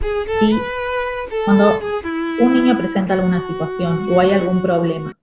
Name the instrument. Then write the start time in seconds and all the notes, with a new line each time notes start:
violin
0.02 G#4
0.27 A4
0.50 B4
1.30 A4
1.80 G#4
2.03 E4
3.08 F#4